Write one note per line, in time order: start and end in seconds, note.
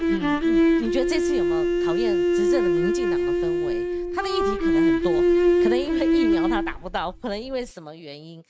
0.00 0.20 E4
0.20 0.41 D4
0.41 0.83 E4
0.84 4.17 F4
4.17 4.59 G4
4.60 5.01 E4
5.01 5.85 F4
5.87 6.71 E4